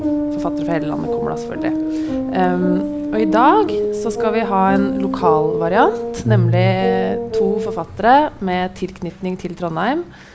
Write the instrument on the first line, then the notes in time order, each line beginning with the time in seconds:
tuba
0.00 D4
1.04 A#3
1.55 D#4
2.08 C4
2.61 D4
3.13 D#4
3.65 G#3
4.15 A#3
4.66 C4
5.21 A3
5.72 A#3
6.24 A#2
6.80 A#3
7.30 A3